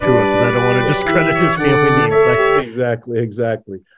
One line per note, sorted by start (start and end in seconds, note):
0.00 0.81 G3
0.00 0.51 D4
0.00 1.31 B4
0.00 1.04 D5
0.51 1.57 G4
0.81 1.05 F#3
1.05 1.56 E3
1.05 1.56 E5
1.34 1.59 C#5
1.56 2.08 D3
1.56 2.36 A4
1.56 2.09 D5
1.56 2.08 F#5
2.09 2.62 A3
2.09 2.62 C#5
2.09 2.62 E5
2.36 2.62 G4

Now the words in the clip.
Tua because I don't want to yeah. discredit his family name. Because I exactly, exactly